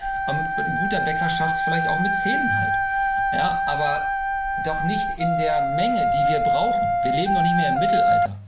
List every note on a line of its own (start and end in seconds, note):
0.00 5.17 G5
5.17 7.24 F5
7.24 7.75 G5
7.75 8.26 F5